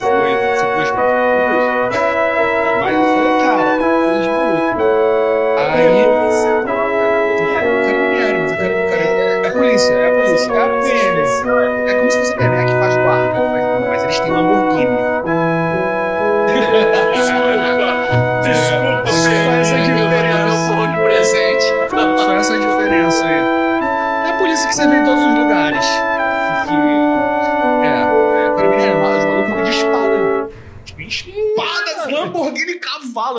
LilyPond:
<<
  \new Staff \with { instrumentName = "trumpet" } { \time 4/4 \tempo 4 = 63 fis''4 dis''4 e''4 fis''8. a''16 | gis''4 fis''2 e''4~ | e''2 dis''4 cis''4 | dis''4 b'4 fis''2 |
gis''2 fis''2 | gis''2 e''4 fis''4 | g''4 a''4 fis''4 a''8 g''8 | fis''2 e''2 | }
  \new Staff \with { instrumentName = "horn" } { \time 4/4 cis''4 b'4. ais'8 b'4~ | b'4 cis''4 b'8 a'8 gis'4 | fis'4 ais'4 b'4 cis''4 | b'4 fis'4 b'2~ |
b'1~ | b'2 c''4 b'4~ | b'4 a'2.~ | a'4 b'2 a'8 g'8 | }
  \new Staff \with { instrumentName = "trombone" } { \time 4/4 fis'2 e'4 fis'4 | e'2 dis'4 e'4 | cis'4 fis'2.~ | fis'4 dis'4. e'8 fis'8 dis'8 |
e'2. dis'4 | e'2. fis'4 | e'2 d'4 e'4 | d'2. cis'4 | }
  \new Staff \with { instrumentName = "tuba" } { \time 4/4 ais4 b4 cis'4 dis'4 | e'4 a4 b4 cis'4 | ais4 fis4 b4 ais4 | b4 b,4 b8 cis'8 dis'8 b8 |
e8 fis8 gis8 a8 b4 b,4 | e2 a4 dis'4 | e'4 cis'4 d'4 cis'4 | d'8 cis'8 b8 a8 g4 a4 | }
>>